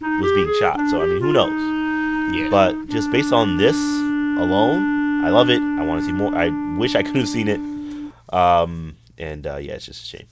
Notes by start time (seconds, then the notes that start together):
0.01 D#4
0.22 G4
0.45 G#4
0.74 D4
0.98 G4
1.19 F4
1.40 D#4
2.88 D4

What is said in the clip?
was being shot. So I mean, who knows? Yeah. But just based on this alone, I love it. I want to see more. I wish I could have seen it. Um, and uh, yeah, it's just a shame.